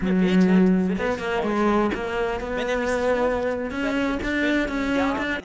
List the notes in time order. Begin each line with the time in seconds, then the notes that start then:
0.01 F#3
0.98 B3
1.18 A#3
1.42 G#3
1.94 A#3
2.40 B3
3.70 C#4
4.22 D4
4.68 C#4
5.18 D4